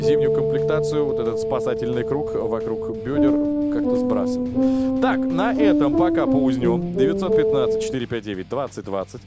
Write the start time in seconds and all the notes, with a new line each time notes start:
0.00 A3
3.14 D4
3.83 B3
4.55 C4
5.57 D4
5.92 E4
6.24 C4
6.61 F3
6.95 G3
7.27 A3